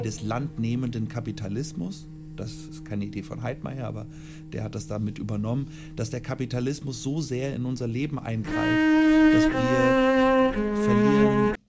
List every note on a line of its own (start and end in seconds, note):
0.00 8.50 D#3
8.50 9.50 D#4
9.52 10.52 C4
10.54 11.54 G#3